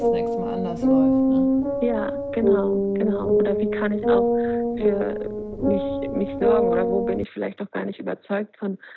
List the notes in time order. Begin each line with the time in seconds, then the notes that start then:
0.00 A#3
0.81 C4
1.61 C#4
2.41 G3
3.24 G#3
4.02 A#3
4.79 G#3
5.62 C#4
6.40 A#3